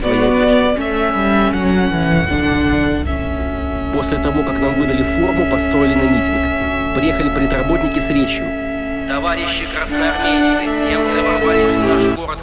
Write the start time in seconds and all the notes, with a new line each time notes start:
0.00 B3 F#4 D5
0.75 A3 C#4 A4 E5
1.13 G3
1.52 F#3 F#5
1.90 E3
2.29 D3 D4
3.05 A3 C#4 E5
9.89 D4 F#5
10.63 A3 E5
11.03 B4
11.39 A2 C#4 A4
11.80 G4